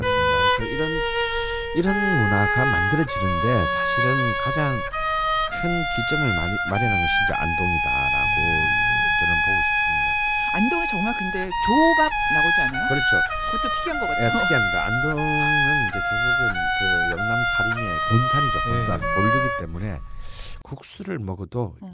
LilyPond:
\new Staff \with { instrumentName = "oboe" } { \time 4/4 \tempo 4 = 98 b'4 ais'2 gis'4~ | gis'4 cis''2. | dis''4 f''2 g''4 | gis''1~ |
gis''2~ gis''8. ais''4 gis''16~ | gis''8. fis''4 dis''4 f''4~ f''16~ | f''8. gis''4~ gis''16 f''4 fis''4 | f''4 dis''2 cis''4 | }